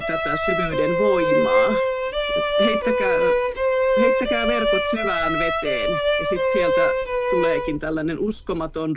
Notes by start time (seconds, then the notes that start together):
0.00 E5
0.71 C5
2.12 D5
2.81 B4
3.56 C5
4.24 D5
4.95 E5
5.64 D5
6.35 C5
7.05 B4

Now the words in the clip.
tätä syvyyden voimaa. Et heittäkää, heittäkää verkot syvään veteen ja sitten sieltä tuleekin tällainen uskomaton